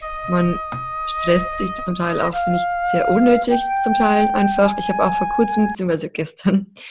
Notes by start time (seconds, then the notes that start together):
0.00 D#5
2.31 F5
3.47 G5
4.62 G#5